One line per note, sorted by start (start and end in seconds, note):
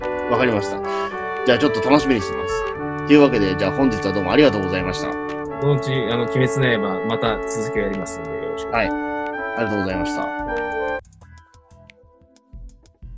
0.00 0.28 B3
0.00 0.82 D4
0.00 0.55 F#4
0.00 0.81 B4
0.29 0.55 A3
0.55 1.10 G3
0.55 1.10 G4
0.83 1.11 E4
0.83 1.10 C#5
1.10 1.37 F#3
1.10 1.66 F#4
1.10 10.46 A4
1.10 2.18 D5
1.37 1.64 G3
1.64 2.74 A3
1.64 1.94 E4
1.95 2.17 F#4
2.17 2.45 G4
2.17 2.73 C#5
2.48 2.62 A4
2.62 2.75 G4
2.74 4.95 D3
2.74 5.47 F#4
2.74 5.49 D5
4.96 5.51 D4
5.47 8.82 A3
5.47 8.77 C#4
5.47 8.80 E5
8.82 9.35 D4
8.82 9.36 D4
8.82 9.32 F#5
9.32 9.90 C#4
9.32 9.90 E4
9.32 9.87 G5
9.90 10.45 D4
9.90 10.99 D4
9.90 10.45 F#5
10.46 10.71 A#3
10.46 10.74 A#4
10.46 10.99 G5
10.71 10.98 A3
10.78 10.99 C5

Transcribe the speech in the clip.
わかりました。じゃあちょっと楽しみにしてます。というわけで、じゃあ本日はどうもありがとうございました。あそのうち、あの、鬼滅の刃、また続きをやりますんで、よろしく。はいりがとうございました。